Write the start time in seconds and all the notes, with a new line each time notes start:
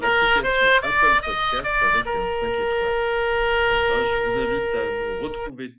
0.01 A#4
0.43 C5
0.81 D5
1.22 D#5
1.63 D5
2.05 A#4